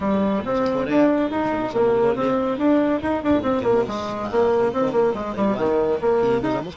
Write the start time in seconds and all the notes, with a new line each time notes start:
0.00 G3
0.44 C4
0.88 D4
1.30 D#4
1.73 A#3
2.15 C4
2.57 D4
3.02 D#4
3.23 D4
3.42 C4
3.63 A#3
3.87 G#3
4.31 A#3
4.72 C4
4.92 A#3
5.13 G#3
5.36 G3
5.57 D#3
6.01 A#3
6.41 D#4